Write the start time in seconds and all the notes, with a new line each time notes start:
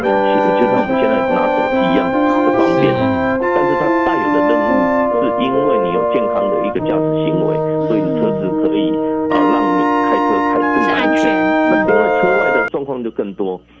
0.00 G3 D4 B4 G5
0.86 C4 E4 C5
1.27 B3 D4
1.70 C4 E4
2.12 D4 F4
2.53 E4 G4
2.97 C4 E4
3.40 F4 A5
3.82 E4
4.22 D4 D5
4.67 C4
5.10 A#3 G5
5.50 A3 C5
5.92 A#3 D5
6.77 D#3 D#4 A#4
8.47 D#4
9.29 D4 F4 A#5
10.60 G#5
10.98 D#4 G5
11.84 A3 C5 F5